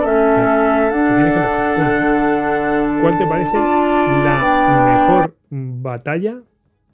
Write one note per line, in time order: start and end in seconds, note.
0.00 0.90 A3
0.00 0.90 C#4
0.00 3.48 A4
0.00 0.91 E5
0.90 1.77 D4
0.90 3.51 D4
0.90 2.86 F#5
1.79 3.53 D3
2.87 4.39 A5
3.51 4.37 D4
3.51 4.38 F4
3.51 5.26 D5
4.37 5.24 B3
4.37 5.26 D4
4.37 5.26 G5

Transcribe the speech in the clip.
A ver, te tienes que mojar. Una, ¿eh? ¿Cuál te parece la mejor batalla